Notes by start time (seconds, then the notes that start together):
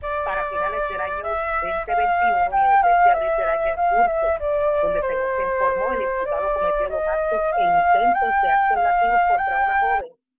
0.01 D5
1.23 E5
1.87 F5
2.51 G5
2.82 F5
3.13 E5
3.76 F5
4.07 E5
4.39 D5
5.01 C5
6.25 D5
6.89 D#5
7.52 F5
8.13 G5
8.75 F5
9.37 G5